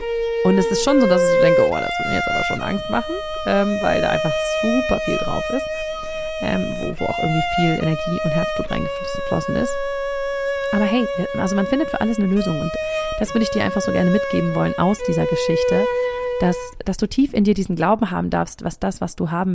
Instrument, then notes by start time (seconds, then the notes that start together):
violin
0.00 A#4
0.86 C5
1.72 F5
2.58 D#5
6.98 F5
7.80 D#5
8.68 C#5
12.36 D#5
13.26 C#5
14.98 B4